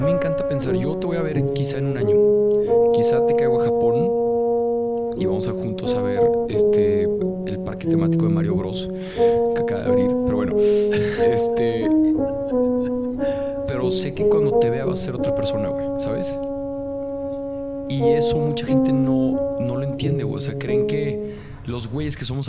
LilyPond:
\new Staff \with { instrumentName = "tuba" } { \time 4/4 \tempo 4 = 90 cis'4 fis4 cis4 gis4 | ais2.~ ais8. fis16~ | fis8. b8 ais8 gis4 fis4 e16~ | e8. fis4 ais4 b4 gis16~ |
gis8. ais4 dis'8 cis'8 b4 cis'16~ | cis'8. fis8 gis8 ais8 fis8 cis'4~ cis'16~ | cis'2. ais4 | c'4 cis'4 cis4 gis4 | }